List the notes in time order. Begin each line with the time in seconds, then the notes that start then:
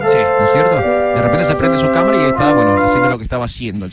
0.00 A3 A4 C5 F5
0.76 G4 D5
0.83 B3
1.59 C4 C5 E5
2.34 D4 F4 B4 D5
2.77 F5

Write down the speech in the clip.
Sí. ¿No es cierto? De repente se prende su cámara y estaba, bueno, haciendo lo que estaba haciendo el